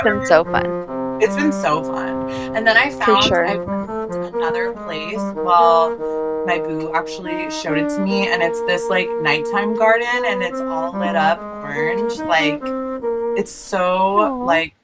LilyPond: \new Staff \with { instrumentName = "bassoon" } { \time 4/4 \tempo 4 = 143 c'4 f4 c4 g4 | c2.~ c16 c'8.~ | c'16 f8 g8 a8 f8 ais4 gis8.~ | gis16 g8 dis8 ais4 dis4.~ dis16~ |
dis4~ dis16 dis'4 d'4 ais8.~ | ais1 | b4 c'4 g4 gis4 | ais4 dis'8 d'8 c'4 ais4 | }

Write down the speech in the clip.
been so fun. It's been so fun. And then I found sure. I found another place. Well, my boo actually showed it to me and it's this like nighttime garden and it's all lit up orange. Like it's so Aw. like